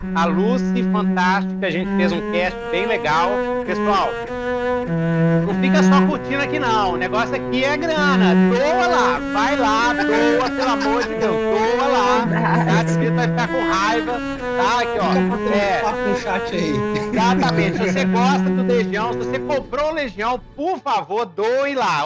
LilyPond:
\new Staff \with { instrumentName = "cello" } { \time 4/4 \tempo 4 = 98 fis2. g8 gis8 | ais4 b4 gis8 ais8 b4 | e4 fis4 b,2~ | b,4 fis4 b4 cis'4 |
d'4 cis'4 a4 b4 | e2 e'8 dis'8 cis'8 b8 | ais8 fis8 gis8 ais8 b8 ais8 gis4 | fis8 e8 fis2 b,4 | }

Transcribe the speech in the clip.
A Lucy, fantástica, a gente fez um cast bem legal. Pessoal, não fica só curtindo aqui, não. O negócio aqui é grana. Doa lá, vai lá, doa, pelo amor de Deus, doa lá. A Vitor vai ficar com raiva. Tá, aqui, ó. Fica batendo É. papo no chat aí. Exatamente. Se você gosta do Legião, se você comprou o Legião, por favor, doe lá.